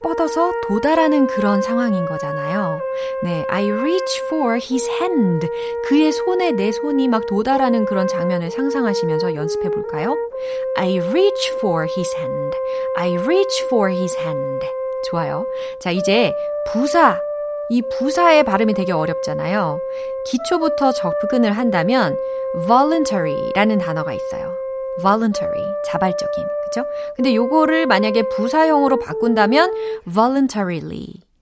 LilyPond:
\new Staff \with { instrumentName = "horn" } { \time 4/4 \tempo 4 = 64 ais'4 c''4 cis''4 c''4~ | c''4 ais'2. | c''4 ais'4 gis'8 ais'8 c''4~ | c''1~ |
c''4 d''2 c''4~ | c''4.~ c''16 e''16 d''4 c''4~ | c''2. d''4~ | d''4 c''4. ais'8 a'4 | }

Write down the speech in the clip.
뻗어서 도달하는 그런 상황인 거잖아요. 네, I reach for his hand. 그의 손에 내 손이 막 도달하는 그런 장면을 상상하시면서 연습해 볼까요? I reach for his hand. I reach for his hand. 좋아요. 자, 이제 부사. 이 부사의 발음이 되게 어렵잖아요. 기초부터 접근을 한다면 voluntary라는 단어가 있어요. Voluntary, 자발적인. 그죠? 근데 요거를 만약에 부사형으로 바꾼다면 voluntarily,